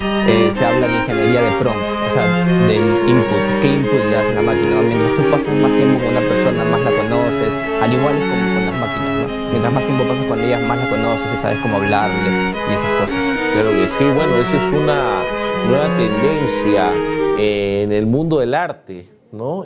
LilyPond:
<<
  \new Staff \with { instrumentName = "violin" } { \time 4/4 \tempo 4 = 110 ais''4 a''8 g''8 f''4 dis''4 | f''8 dis''8 cis''2 c''4 | ais'2 gis'4 c''4 | cis''4 e''2 fis''4 |
e''4 dis''2 f''4~ | f''4 gis''4 fis''4 dis''8 e''8 | fis''4 e''8 dis''8 e''4 dis''4~ | dis''4 cis''4 b'4 ais'4 | }
  \new Staff \with { instrumentName = "violin" } { \time 4/4 dis''8 d''8 c''8 ais'8 gis'8 ais'8 c''4~ | c''4 ais'2 gis'4~ | gis'4 g'4 dis'4 gis'4~ | gis'2 a'2 |
gis'1~ | gis'2 ais'4 b'4 | ais'4 gis'8 b'4 ais'8 b'4~ | b'4. ais'4 gis'4 g'8 | }
  \new Staff \with { instrumentName = "viola" } { \time 4/4 g'8 f'8 dis'4 f'8 g'8 gis'4~ | gis'8 fis'8 f'4 dis'2 | f'4 dis'8 cis'8 c'4 dis'4 | gis4 cis'2.~ |
cis'4 c'2 cis'4~ | cis'2. gis'4 | cis'8 dis'8 e'8 gis'8 fis'2 | gis'4. dis'2~ dis'8 | }
  \new Staff \with { instrumentName = "cello" } { \time 4/4 g4 c'4 cis'4 gis4 | f4 ais8 gis8 g4 gis4 | cis4 dis4 gis,4 gis8 fis8 | e8 dis8 cis4 a8 gis8 fis4 |
cis4 gis2 cis'4~ | cis'4 cis4 fis4 gis4 | ais8 b8 cis'4 fis4 b8 ais8 | gis8 fis8 f8 g8 gis4 dis4 | }
>>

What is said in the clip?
eh, se habla de ingeniería de prompt, o sea, del input. ¿Qué input le das a la máquina? Mientras tú pasas más tiempo con una persona, más la conoces. Al igual es como con las máquinas, ¿no? Mientras más tiempo pasas con ellas, más la conoces y sabes cómo hablarle y esas cosas. Claro que sí. Bueno, eso es una nueva tendencia eh, en el mundo del arte ¿no?